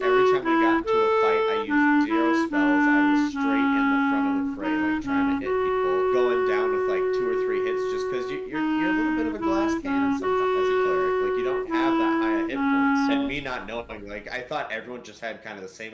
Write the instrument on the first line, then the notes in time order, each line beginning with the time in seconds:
clarinet
0.00 F#4
0.41 E4
0.84 A4
1.66 D4
2.06 E4
2.49 D4
3.31 C#4
4.59 D#4
5.02 C#4
5.42 F#4
8.51 D#4
9.39 E4
9.81 C#4
10.20 F#4
11.67 E4
12.50 C#4